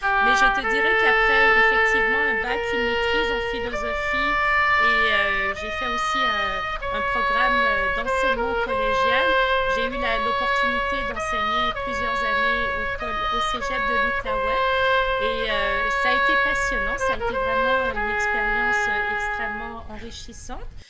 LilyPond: \new Staff \with { instrumentName = "oboe" } { \time 4/4 \tempo 4 = 97 g'4 a'2. | ais'2 d''2~ | d''4 dis''2 cis''4~ | cis''4 c''8 ais'8 c''2 |
cis''2 dis''4 cis''4~ | cis''4 dis''4 cis''4 c''4~ | c''4 cis''2~ cis''8 c''16 ais'16 | c''4 gis'2. | }